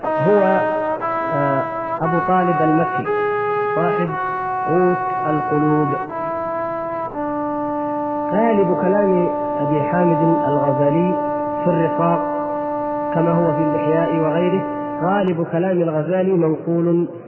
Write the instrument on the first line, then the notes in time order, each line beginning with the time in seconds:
trombone
0.04 D#4
1.00 E4
2.03 F#4
3.04 G#4
4.07 F#4
6.08 E4
7.12 D4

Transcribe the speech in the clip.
هو آه، أبو طالب المكي صاحب قوت القلوب. غالب كلام أبي حامد الغزالي في الرقاق كما هو في الاحياء وغيره غالب كلام الغزالي منقول